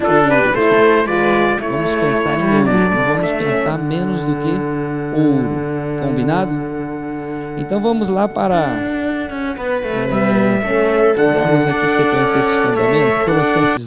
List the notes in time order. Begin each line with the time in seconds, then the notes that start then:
0.00 D4 F4 A4
0.27 G4 B4
0.53 A3 E4 A4 C5
1.04 G#3 F4 B4 D5
1.57 A3 E4 A4 C#5
2.39 G3
2.64 F#3 D4 D5
2.94 D3
3.20 A3 E5
3.47 C#4
3.72 D3 D4 F#5
8.51 D4
9.30 C#4
9.56 B3 B4
9.82 A3
10.11 G3 E5
10.61 A3 C#4 A4
11.16 D3 D4 F#5
11.69 D4 A4 D5
12.19 C#4
12.74 A3 C#5 E5
13.27 D4 D5 F#5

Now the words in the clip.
Ouro. Vamos pensar em ouro, não vamos pensar menos do que ouro. Combinado? Então vamos lá para é, darmos aqui sequência a esse fundamento, Colossenses